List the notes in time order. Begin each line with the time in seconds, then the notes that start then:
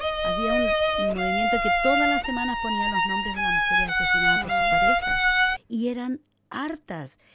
0.00 D#5
1.17 F5
2.23 A#5
3.35 G#5
3.87 F#5
4.48 F5
5.01 F#5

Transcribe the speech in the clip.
había un, un movimiento que todas las semanas ponía los nombres de las mujeres asesinadas por sus Oh. parejas y eran hartas,